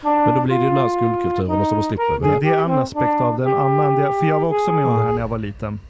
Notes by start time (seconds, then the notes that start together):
0.02 D4
0.46 F4
1.46 D#4
1.96 A#4
2.19 G#4
2.40 G4
2.64 C4
2.92 D4
3.41 G4
4.47 G#4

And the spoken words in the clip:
Men då blir det den här skuldkulturen och så då slipper vi det. Det, det är en aspekt av det. En annan, det, för jag var också med om ja. det här när jag var liten.